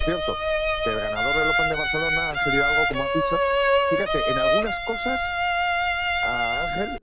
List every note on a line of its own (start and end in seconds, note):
0.00 1.15 D#5
1.15 1.73 F5
1.73 2.31 F#5
2.34 2.92 F5
2.93 4.06 C#5
4.06 4.64 D#5
4.65 6.98 F5